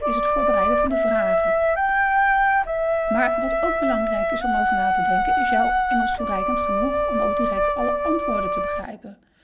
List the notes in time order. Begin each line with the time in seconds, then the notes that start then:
0.00 D5
0.89 E5
1.75 G5
2.65 E5
4.40 F#5
6.17 D5